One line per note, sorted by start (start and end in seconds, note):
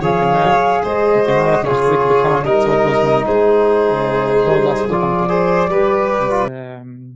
0.00 0.41 F3
0.00 1.23 G#4
0.00 0.81 C#5
0.00 0.84 F5
0.43 0.83 F#3
0.83 1.62 G#3
0.83 1.64 C5
0.83 1.63 D#5
1.24 1.65 F#4
1.62 2.43 C#3
1.62 2.44 F4
1.62 2.44 G#4
1.62 2.43 C#5
2.43 3.24 G3
2.43 4.87 D#4
2.43 3.25 A#4
2.43 3.24 D#5
3.25 4.46 G#3
3.25 5.28 G#4
3.25 4.88 C5
4.46 4.87 G3
4.88 5.68 F3
4.88 5.28 F4
4.88 6.48 D5
5.28 5.69 G#4
5.28 5.69 C5
5.68 6.48 G3
5.68 6.30 G4
5.68 6.48 B4
6.30 6.48 F4